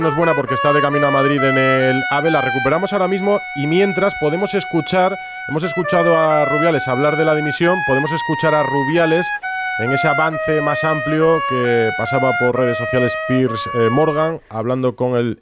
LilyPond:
\new Staff \with { instrumentName = "trumpet" } { \time 4/4 \tempo 4 = 134 a'8 b'8 cis''4 d''4 e''4 | fis''4 g''4 fis''2~ | fis''1~ | fis''8 e''8 d''4 e''4 fis''4~ |
fis''4 gis''4 ais''2 | gis''4 fis''4 f''4 dis''4~ | dis''4 cis''4 fis''4 f''4 | dis''2 cis''2 | }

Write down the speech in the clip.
no es buena porque está de camino a Madrid en el AVE. La recuperamos ahora mismo y mientras podemos escuchar, hemos escuchado a Rubiales hablar de la dimisión, podemos escuchar a Rubiales en ese avance más amplio que pasaba por redes sociales Piers eh, Morgan, hablando con el